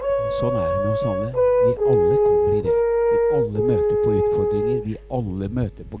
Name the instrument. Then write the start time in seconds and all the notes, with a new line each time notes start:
horn
0.00 C#5
1.33 B4
1.77 G#4
2.64 A#4
3.54 G#4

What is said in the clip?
Sånn er det med oss alle. Vi alle kommer i det. Vi alle møter på utfordringer. Vi alle møter på